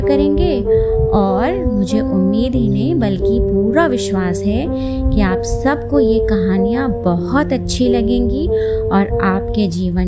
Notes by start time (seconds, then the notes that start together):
0.01 G3
0.64 A3
1.26 B3
1.89 C4
2.53 C3
3.20 G3
4.65 C4
5.27 A#3
5.92 A3
6.54 A#3
7.17 F3
7.84 G3
8.46 A3
9.09 A#3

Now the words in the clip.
करेंगे और मुझे उम्मीद ही नहीं, बल्कि पूरा विश्वास है कि आप सबको ये कहानियाँ बहुत अच्छी लगेंगी और आपके जीवन